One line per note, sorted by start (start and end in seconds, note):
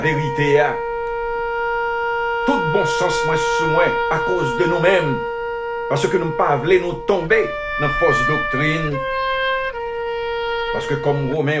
0.00 7.29 A#4
7.29 8.91 D5
8.92 9.73 C5
9.73 11.35 A#4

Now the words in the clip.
vérité. Tout bon sens moi sous moi à cause de nous-mêmes. Parce que nous pas voulu nous tomber dans fausse doctrine. Parce que comme Romain